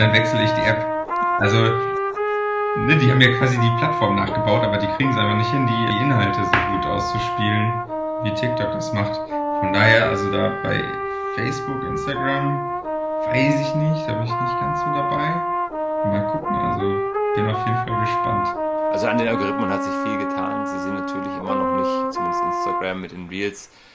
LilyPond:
\new Staff \with { instrumentName = "trombone" } { \time 4/4 \tempo 4 = 84 dis'4. f'8 g'4 gis'4~ | gis'8 g'8 f'4 dis'4 f'4~ | f'2. dis'4~ | dis'4 d'4 g'2~ |
g'4 f'4 dis'2 | f'2 dis'4 f'8 g'8 | gis'8 fis'8 f'4 dis'4 cis'4~ | cis'2 c'4 f'4 | }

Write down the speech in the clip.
dann wechsle ich die App. Also, ne, die haben ja quasi die Plattform nachgebaut, aber die kriegen es einfach nicht hin, die, die Inhalte so gut auszuspielen, wie TikTok das macht. Von daher, also da bei Facebook, Instagram, weiß ich nicht, da bin ich nicht ganz so dabei. Mal gucken, also bin auf jeden Fall gespannt. Also an den Algorithmen hat sich viel getan. Sie sind natürlich immer noch nicht, zumindest Instagram mit den Reels,